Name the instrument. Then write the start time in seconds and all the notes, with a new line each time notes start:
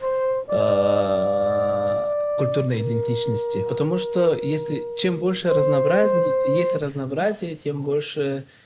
horn
0.00 C5
0.48 D5
2.74 A#4
5.46 C5